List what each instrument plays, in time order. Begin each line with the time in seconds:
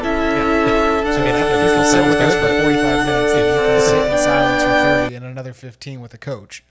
0.00 cello C#4, viola E4, violin A4 E5
1.03 cello D4, viola D4, violin F#5
3.04 viola A4, violin D5
3.56 cello C4
4.06 cello B3, viola D4, violin G5